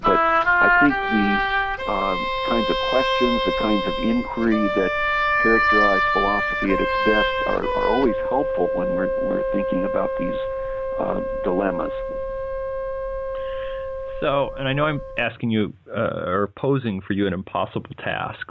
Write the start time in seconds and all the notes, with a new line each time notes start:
0.02 E4
0.44 F4
0.88 G4
1.77 C5
4.51 D5
6.68 C5
7.62 B4
8.06 C5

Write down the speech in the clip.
But I think the uh, kinds of questions, the kinds of inquiry that characterize philosophy at its best are, are always helpful when we're we're thinking about these uh, dilemmas. So, and I know I'm asking you uh, or posing for you an impossible task,